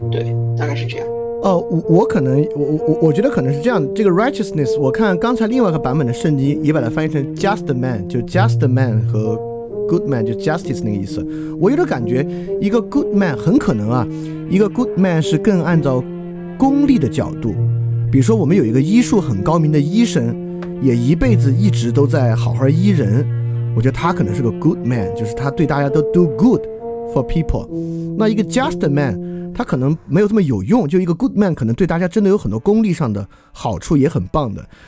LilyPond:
\new Staff \with { instrumentName = "tuba" } { \time 4/4 \tempo 4 = 65 ais,4 ais4 a4 ais4 | g4 a4 ais4 dis4 | f4 ais,4 ais8 gis8 g8 f8 | dis4 f8 g8 gis4 dis4 |
gis8 g8 f4 dis4 ais,4 | dis4 f2 ais,4~ | ais,2 f4 ais4 | a4 ais4 e4 f4 | }